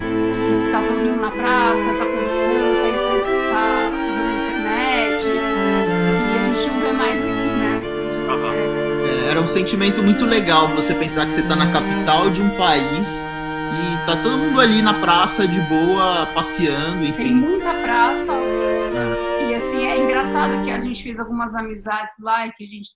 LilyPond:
<<
  \new Staff \with { instrumentName = "violin" } { \time 4/4 \tempo 4 = 92 a'2 b'4 c''4 | d''4 e''8 f''8 g''4. f''8 | e''4 f''4 e''2 | d''2. f''4~ |
f''4 g''2 f''4 | g''1~ | g''2. f''4 | dis''4 d''4 c''4 ais'4 | }
  \new Staff \with { instrumentName = "violin" } { \time 4/4 e'2 b'4. a'8~ | a'8 g'4 a'8 ais'4 a'4~ | a'2.~ a'8 g'8 | f'1 |
ais'1~ | ais'1~ | ais'1 | c''4 ais'4 g'2 | }
  \new Staff \with { instrumentName = "viola" } { \time 4/4 c'2 e'4. f'8~ | f'8 g'8 e'2~ e'8 d'8 | cis'4 d'2 cis'4 | a2. ais8 c'8 |
d'4 dis'2~ dis'8 d'8 | dis'1~ | dis'2. f'4~ | f'2 dis'4 d'4 | }
  \new Staff \with { instrumentName = "cello" } { \time 4/4 a,4 a4 gis4 a4 | b4 c'4 cis'4 d'4 | a8 g8 f8 g8 a4 a,4 | d2. d'4 |
ais4 dis8 f8 g8 dis8 ais4 | dis1~ | dis4 dis'2 d'4 | a4 ais4 c'4 g4 | }
>>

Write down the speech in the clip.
que tá todo mundo na praça, tá conversando, tá, tá usando a internet, que a gente não vê mais aqui, né? Hoje, Aham. é, É, era um sentimento muito legal você pensar que você está na capital de um país e tá todo mundo ali na praça de boa, passeando, tem enfim. muita praça, É. E assim, é engraçado que a gente fez algumas amizades lá e que a gente